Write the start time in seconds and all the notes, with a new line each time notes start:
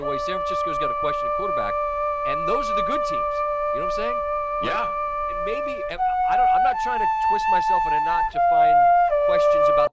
0.00 D5
5.95 F#5
6.72 A5
8.33 F5
9.10 D5